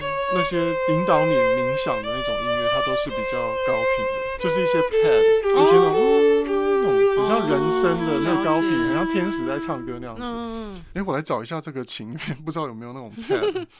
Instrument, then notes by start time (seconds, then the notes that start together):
violin
0.00 C#5
0.52 C5
2.03 D5
3.09 C5
4.38 B4
4.91 A4
5.43 G4
5.93 A4
6.47 G4
7.48 F#4
7.98 E4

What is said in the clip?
那些引导你冥想的那种音乐，它都是比较高频的，就是一些 Pad，一些那种。哦那种很像人声的那个高频，很像天使在唱歌那样子。哎，我来找一下这个琴乐，不知道有没有那种 pad。